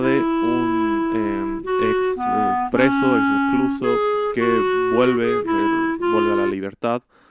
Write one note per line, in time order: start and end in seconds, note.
0.00 1.64 E4
1.64 2.15 F#4
2.15 2.70 B3
2.71 3.80 C#4
3.80 4.34 G#4
4.37 5.19 F#4
5.20 5.43 G#4
5.43 5.98 E4
5.98 6.53 F4